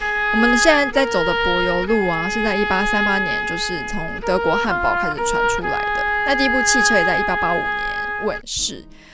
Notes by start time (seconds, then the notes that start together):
0.00 G#4
0.93 A#4
1.87 G#4
4.22 A#4
4.67 F4
5.16 A#4
5.62 G#4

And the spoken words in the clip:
我们现在在走的柏油路啊，是在一八三八年，就是从德国汉堡开始传出来的。那第一部汽车也在一八八五年问世。